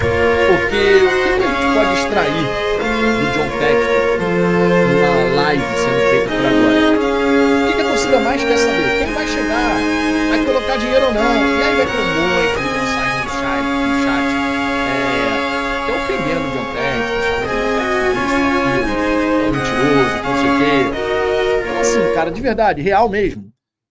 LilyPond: <<
  \new Staff \with { instrumentName = "violin" } { \time 4/4 \tempo 4 = 86 cis''4 fis''4 f''4 dis''4 | f''4 cis''4 c''2 | cis''4 dis''4 f''2 | g''4 gis''2 dis''4 |
f''4 fis''4 gis''4 f''4~ | f''1 | g''4 gis''2. | fis''4 f''4 dis''4 cis''4 | }
  \new Staff \with { instrumentName = "viola" } { \time 4/4 ais'4. c''8 cis''4 c''4~ | c''4 ais'4 a'2 | ais'4 gis'2. | ais'4 c''2. |
cis''2 dis''4 cis''4~ | cis''1~ | cis''4 dis''4 cis''4 c''4 | dis''4 cis''4 ais'2 | }
  \new Staff \with { instrumentName = "cello" } { \time 4/4 f'4 fis'4 gis'2 | f'1~ | f'4 dis'4 cis'2~ | cis'4 dis'2 gis'4~ |
gis'4 ais'4 gis'2~ | gis'1 | ais'4 gis'8 fis'8 f'4 dis'4 | gis'2 fis'4 f'4 | }
  \new Staff \with { instrumentName = "double bass" } { \time 4/4 ais4 dis'4 cis'4 gis4 | a4 ais4 f2 | ais4 c'4 cis'4. c'8 | ais4 gis2. |
cis'4 c'8 ais8 c'4 cis'4~ | cis'2. c'4 | ais4 c'4 cis'4 gis4 | c'4 cis'4 dis'4 ais4 | }
>>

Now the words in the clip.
Porque o que, que a gente pode extrair do John Textor numa live sendo feita por agora? O que, que a torcida mais quer saber? Quem vai chegar? Vai colocar dinheiro ou não? E aí vai ter um monte de mensagem no chat, no chat é, até ofendendo o John Textor, chamando o John Textor disso, daquilo, que é um mentiroso, que não sei o quê. Então, assim, cara, de verdade, real mesmo.